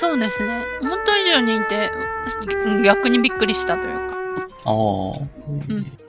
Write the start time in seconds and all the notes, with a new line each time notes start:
0.00 B4
0.83 A4
2.46 G4
3.27 F#4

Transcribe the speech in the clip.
そうですね。思った以上にいて、逆にびっくりしたというか。ああ、ん